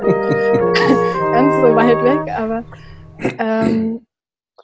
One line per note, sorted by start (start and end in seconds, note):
0.00 0.57 G3
0.00 1.16 A#3
0.00 0.58 A#4
0.00 0.59 D#5
0.58 1.15 F3
0.58 1.12 G#4
0.58 1.14 C#5
1.12 2.28 D#3
1.12 2.29 D#4
1.12 2.25 G4
1.12 1.69 C5
1.69 2.26 C#5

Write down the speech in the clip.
ganz so weit weg, aber ähm,